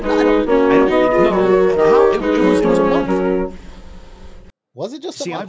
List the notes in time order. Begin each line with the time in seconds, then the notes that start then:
0.00 G#3 D#4 G#4 B4
0.45 A#3 C#4 F#4 C#5
0.87 B3 D#4 D#5
1.10 F4 G#4
1.29 F#3 F#4 A#4 C#5
1.75 D#3 G4 D#5
1.95 C#5
2.18 G#3 D#4 G#4 B4
2.40 F#3
2.61 F3 C#4 C#5
3.06 F#3 F#4 A#4